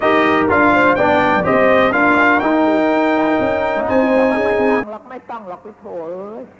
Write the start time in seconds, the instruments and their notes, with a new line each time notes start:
0.00 tuba D#4, trombone G4, horn A#4, trumpet D#5
0.49 tuba D4, trombone F4, trumpet F5
0.73 horn C5
0.95 tuba B3, trombone D4, horn D5, trumpet G5
1.43 tuba C4, trombone G4, horn C5, trumpet D#5
1.91 tuba D4, trombone F4, horn A#4, trumpet F5
2.39 tuba D#4, trombone D#4, trumpet G5
3.40 tuba C#4
3.87 tuba C4, horn C5, trumpet G#5
4.34 tuba C#4, horn G#4
4.57 tuba C4